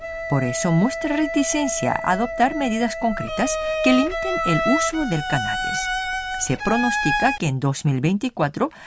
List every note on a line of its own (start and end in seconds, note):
0.00 3.27 E5
3.27 4.09 D#5
4.11 4.93 E5
4.94 6.58 F#5
6.59 7.38 G#5